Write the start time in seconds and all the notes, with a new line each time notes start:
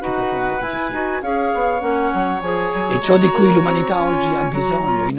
0.00 D#4 F#4 B4 F#5
0.60 E4 G#5
0.92 D#4 F#4
1.22 C#4 G#4 C#5 F5
1.54 B3
1.79 A#3 C#4 F#5
2.13 F#3
2.41 F3 G#4 G#5
2.73 F#3
3.01 G#3 F#4 A#5
3.32 A#3
3.62 C4
3.91 C#4 F4 G#5
4.50 F#3 F#4 A#5
4.83 F4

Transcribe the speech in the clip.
più profonde che ci siano. E ciò di cui l'umanità oggi ha bisogno in